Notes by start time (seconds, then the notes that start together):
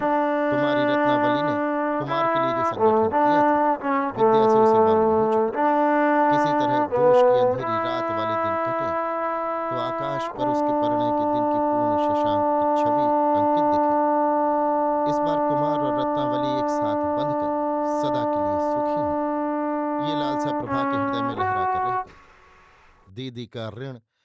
0.00 D4
2.07 E4
2.77 A3
3.10 D4
3.80 C#4
4.15 A3
5.53 D4
6.89 B3
7.59 E4
10.36 D4
20.66 C#4
21.37 F#4